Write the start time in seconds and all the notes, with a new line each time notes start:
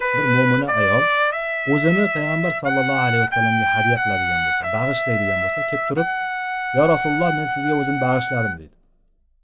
0.00 B4
0.67 D5
1.32 E5
2.64 F#5
3.31 G5
3.97 F#5
4.63 E5
5.96 F#5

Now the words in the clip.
bir mo'mina ayol o'zini payg'ambar sollallohu alayhi vasallamga hadya qiladigan bo'lsa bag'ishlaydigan bo'lsa kelib turib yo rasululloh men sizga o'zimni bag'ishladim deydi.